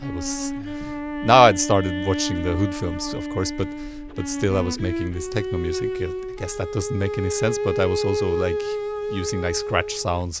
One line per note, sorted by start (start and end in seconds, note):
0.00 0.64 C#4
0.64 4.15 D4
4.15 4.47 C#4
4.48 4.78 B3
4.78 5.10 E4
5.13 6.37 F#4
6.37 10.20 G#4